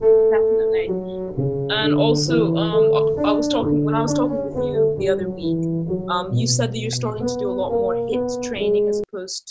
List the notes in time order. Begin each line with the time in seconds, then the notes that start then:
0.00 A3
0.87 F#3
1.37 C#3
1.81 D3
2.27 E3
2.71 A3
3.16 D4
3.62 D3
4.06 D4
4.28 C#4
4.55 B3
4.73 A3
4.98 G3
5.19 F#3
5.41 E3
5.88 F#3
6.31 B2
7.20 B3
7.69 A#3
8.11 B3
8.59 G#3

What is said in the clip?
definitely. And also, um, I was talking when I was talking with you the other week. Um, you said that you're starting to do a lot more HIIT training as opposed